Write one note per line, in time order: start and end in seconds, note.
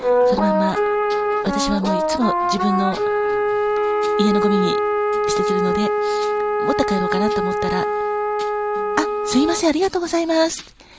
0.00 0.37 B3
0.39 0.74 D#4
0.74 1.46 G#4
1.46 1.83 C#4
1.85 2.21 D#4
2.21 2.58 F4
2.58 2.95 F#4
2.95 9.62 G#4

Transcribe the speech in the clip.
そのまま私はもういつも自分の家のゴミに捨ててるので、持って帰ろうかなと思ったら、すいません、ありがとうございます。